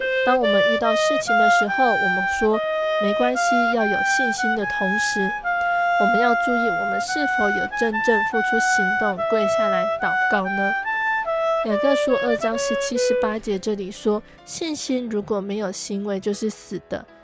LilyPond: \new Staff \with { instrumentName = "clarinet" } { \time 4/4 \tempo 4 = 144 c''4 d''4 dis''4 f''4 | g''2 dis''2 | f''4 g''4. fis''8 gis''4~ | gis''4 f''2.~ |
f''4 fis''4. gis''8 a''4 | fis''2 e''2 | fis''4 g''4 a''4 e''4 | d''4 cis''8 d''16 e''16 cis''4 b'4 | }